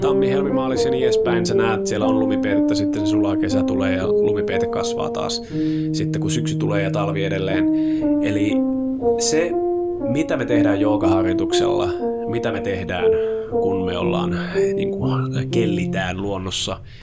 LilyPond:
\new Staff \with { instrumentName = "tuba" } { \time 4/4 \tempo 4 = 120 g4 c'8 ais8 a8 f8 g4 | c'4 d'4 dis'4 c'4 | gis4 ais2 dis4~ | dis2. dis'4 |
d'4 c'4 ais4 f'4 | cis'4 d'4 e'4 f'4 | ais2 a4 ais4 | f4 g4 c4 f4 | }